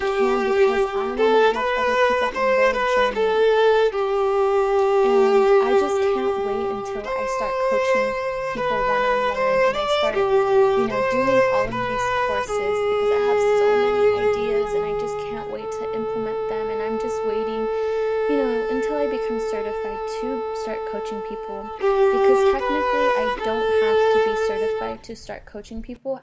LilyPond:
\new Staff \with { instrumentName = "violin" } { \time 4/4 \tempo 4 = 77 g'4. a'8 b'4 c''8 b'8 | a'4 g'2.~ | g'4 c''2 b'4 | c''8 d''8 g'4 c''4 b'4 |
gis'1 | a'1~ | a'1 | g'4 b'4 a'2 | }